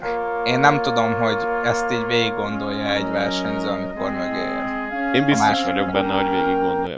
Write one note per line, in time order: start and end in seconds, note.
0.00 2.46 A#3
0.00 2.48 A#3
0.00 2.94 F4
0.00 2.96 C#5
2.46 2.97 G#3
2.46 3.94 C#4
2.94 3.94 F#3
2.94 3.92 A#4
2.94 4.89 D#5
3.94 4.92 G#3
3.94 4.91 C4
3.94 5.92 G#4
4.89 6.87 C#4
4.89 5.42 C#4
4.89 5.87 F5
5.44 5.91 C4
5.91 6.87 A#3
5.91 6.87 A#4
5.91 6.87 G5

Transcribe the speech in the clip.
én nem tudom, hogy ezt így végig gondolja egy versenyző, amikor mögé ér. Én biztos vagyok benne, hogy végig gondolja.